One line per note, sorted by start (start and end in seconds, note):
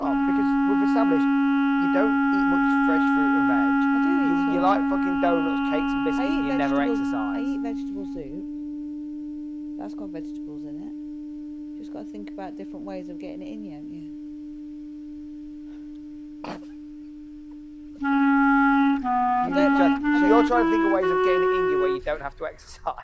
0.00 8.24 C#4
8.24 17.99 D4
18.00 19.00 C#4
19.01 19.48 B3
19.48 19.98 C#4
20.00 20.50 D4
20.51 20.99 E4
20.99 21.99 F#4